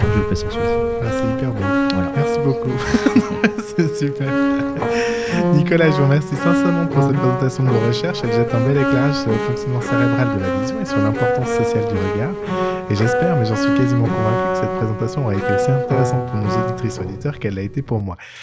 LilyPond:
\new Staff \with { instrumentName = "double bass" } { \time 4/4 \tempo 4 = 113 gis4 ais4 c'4 cis'4 | ais4 gis2. | cis'4 ais4 f4 fis4 | cis'4 cis8 fis4 gis4 ais8 |
c'8 cis'4 gis4 cis'4 c'8~ | c'8 cis'8 b8 ais4 gis4 fis8~ | fis8 b4 cis'4 fis4.~ | fis4 b4 b,4 fis4 | }